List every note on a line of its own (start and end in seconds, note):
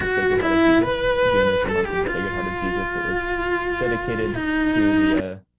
0.00 0.39 F#4
0.41 0.82 E4
0.82 1.65 B4
1.69 1.85 A4
1.85 2.06 G4
2.07 4.34 F4
4.34 5.17 D#4